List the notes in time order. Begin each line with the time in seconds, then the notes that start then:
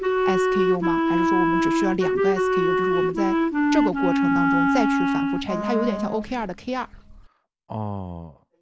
0.00 F#4
0.79 E4
1.98 F#4
2.16 G4
2.34 F#4
3.13 E4
3.51 D4
3.91 C#4
5.44 G#3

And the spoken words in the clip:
SKU 吗？还是说我们只需要两个 SKU？就是我们在 这个过程当中再去反复拆解，它有点像 OKR 的 KR。哦，